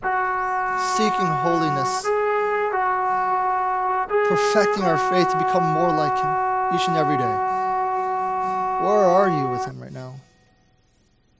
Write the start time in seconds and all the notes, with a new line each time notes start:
0.03 F#4
2.04 G#4
2.71 F#4
4.09 G#4
4.79 F#4